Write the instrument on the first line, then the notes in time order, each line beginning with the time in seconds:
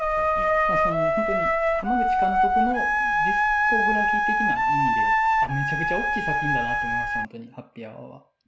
flute
0.00 D#5
0.90 E5
1.83 F#5
2.73 G#5
4.55 A5
5.48 G#5